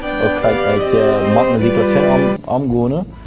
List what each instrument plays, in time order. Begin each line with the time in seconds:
0.00 cello B3, viola D4, violin D5 G5
0.41 viola G4, violin F5
0.78 cello C4, violin D#5
1.23 violin C5
1.57 cello G3, viola F4, violin B4 D5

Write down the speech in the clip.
ook krijg ik uh, met een situatie am, amgehen, äh,